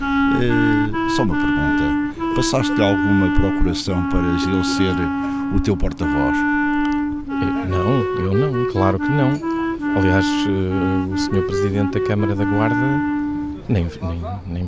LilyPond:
\new Staff \with { instrumentName = "clarinet" } { \time 4/4 \tempo 4 = 141 cis'4 d'4 e'4 d'4~ | d'4 e'4 d'2~ | d'4 cis'2.~ | cis'2 d'2~ |
d'4 cis'4 fis'4. g'8 | fis'8 e'8 d'4 e'4 d'4~ | d'4 cis'4 d'8 fis'8 g'8 cis'8 | fis'8 e'8 d'2. | }